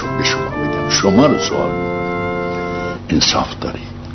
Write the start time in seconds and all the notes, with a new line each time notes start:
0.00 C3 E4 G4 C5
0.50 D3 A3 F4 D5
0.99 G3 A#3 G4 E5
1.48 F3 C4 A4 F5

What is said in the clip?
به شما بگم. شما رو سوال می‌کنم. انصاف داری